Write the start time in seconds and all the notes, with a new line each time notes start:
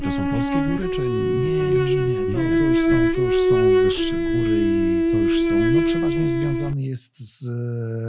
0.00 C#4
0.81 F#4
2.35 E4
3.14 F#4
3.97 E4